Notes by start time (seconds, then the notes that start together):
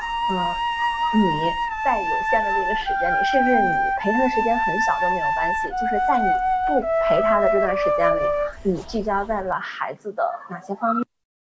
0.00 A#5
1.70 A5
2.85 G5
3.98 A5
5.69 F#5
6.82 E5
7.66 D5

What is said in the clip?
嗯，你在有限的这个时间里，甚至你陪他的时间很少都没有关系，就是在你不陪他的这段时间里，你聚焦在了孩子的哪些方面？